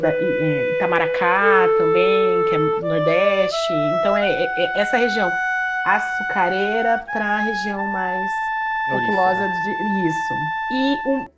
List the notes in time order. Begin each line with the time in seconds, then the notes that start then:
0.00 B4
1.41 A4
2.81 D5
3.51 E5
4.20 F#5
7.06 G#5
7.75 A5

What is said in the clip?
da é, Itamaracá também, que é Nordeste. Então, é, é, é essa região açucareira para a região mais populosa de isso. E, um,